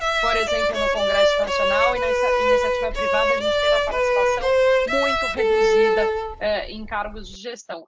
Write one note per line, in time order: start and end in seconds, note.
0.00 0.47 E5
0.47 0.71 D5
0.74 0.95 C#5
0.95 1.44 D5
1.47 1.94 C#5
1.94 2.91 B4
2.94 3.40 C#5
3.40 3.89 D5
3.91 4.40 B4
4.41 4.87 C5
4.87 5.36 E5
5.36 6.34 A4